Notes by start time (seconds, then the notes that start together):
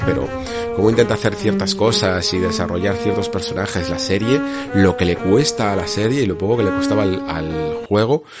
0.00 C#4
0.25 C4
0.45 A#3
0.94 G#3
1.39 G3
1.90 G#3
2.33 A3
2.79 A#3
3.73 C4
4.20 C#4
4.67 B3
5.17 A#3
5.62 G#3
6.55 C#4
7.49 A#3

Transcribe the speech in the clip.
pero cómo intenta hacer ciertas cosas y desarrollar ciertos personajes la serie, lo que le cuesta a la serie y lo poco que le costaba al, juego,